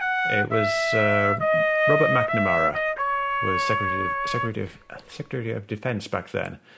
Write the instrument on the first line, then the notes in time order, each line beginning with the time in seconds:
trumpet
0.00 F#5
0.50 E5
1.40 D#5
2.27 E5
2.73 D#5
2.97 C#5